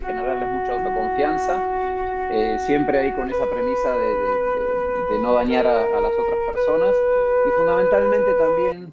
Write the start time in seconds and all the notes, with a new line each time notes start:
0.01 F#4
3.29 B4
5.48 A#4
6.55 B4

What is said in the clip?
generarles mucha autoconfianza eh, siempre ahí con esa premisa de, no dañar a, las otras personas y fundamentalmente también,